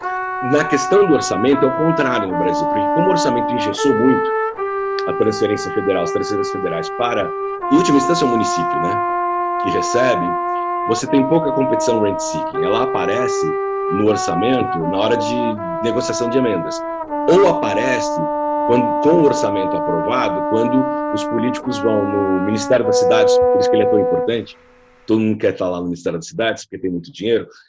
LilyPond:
\new Staff \with { instrumentName = "trombone" } { \time 4/4 \tempo 4 = 79 fis'2 e'4 d'4~ | d'4 a'4 g'2~ | g'2 f'2~ | f'2~ f'8 dis'4.~ |
dis'8 g'2 fis'4 d'8~ | d'8 e'2 d'4.~ | d'1~ | d'8 cis'4. b2 | }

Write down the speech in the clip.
Na questão do orçamento, é o contrário no Brasil, porque como o orçamento engessou muito a transferência federal, as transferências federais para, em última instância, o município, né, que recebe, você tem pouca competição rent-seeking. Ela aparece no orçamento na hora de negociação de emendas. Ou aparece quando, com o orçamento aprovado, quando os políticos vão no Ministério das Cidades, por isso que ele é tão importante, todo mundo quer estar lá no Ministério das Cidades, porque tem muito dinheiro,